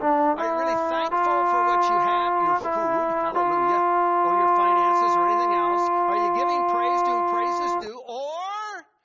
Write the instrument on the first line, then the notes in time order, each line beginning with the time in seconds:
trombone
0.00 D4
0.37 E4
1.11 F4
2.63 E4
3.34 F4